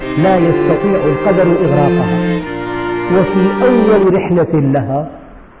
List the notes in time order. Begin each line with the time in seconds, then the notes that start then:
0.00 C3 D#4 G4 C5
0.39 D3 F4
0.81 D#3 G4
1.60 F3 F4 A4
2.05 D#4
2.39 A#2 F4 A#4
2.45 D4
3.21 G3 G4